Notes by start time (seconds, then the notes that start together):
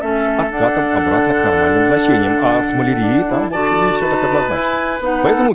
0.00 A3 C#4 A4 E5
0.50 D4 F#5
1.03 D3
3.00 D4
3.26 E4
3.50 D3 F#4 D5 A5
3.99 D#4 B4
4.49 E4 G#5
4.99 B3 D#4 F#5
5.24 A4